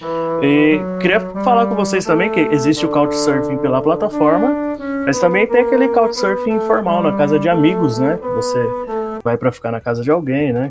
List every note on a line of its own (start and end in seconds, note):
0.00 0.68 E3
0.70 1.33 F#3
1.33 2.01 G3
2.04 2.72 A3
2.74 4.10 D3
4.10 4.78 D4
4.78 5.10 C#4
5.10 5.45 B3
5.49 6.14 A#3
6.14 6.48 B3
6.48 6.82 A3
6.84 7.49 G3
7.49 8.17 A3
8.21 8.86 B3
8.86 9.20 A3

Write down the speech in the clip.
E queria falar com vocês também que existe o Couchsurfing pela plataforma, mas também tem aquele Couchsurfing informal na casa de amigos, né? Que você vai para ficar na casa de alguém, né?